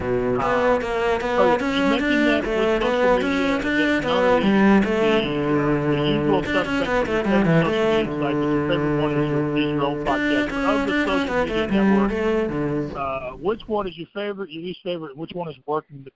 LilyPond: \new Staff \with { instrumentName = "cello" } { \time 4/4 \tempo 4 = 149 b,4 b4 ais4 b4 | cis'4 d'4 a4 b4 | cis'4 d'4 b4 g4 | a4 d2. |
d'8 cis'8 b8 a8 g8 e8 a4 | d1~ | d4 d'4 cis'4 d'8 cis'8 | b8 a8 g4 a4 d4 | }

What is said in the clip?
Um, okay, you mentioned that with social media that none of the the uh, the usual suspects are your favorite social media site. That your favorite one is your is your own podcast. But of the social media networks, uh, which one is your favorite, your least favorite, and which one is working the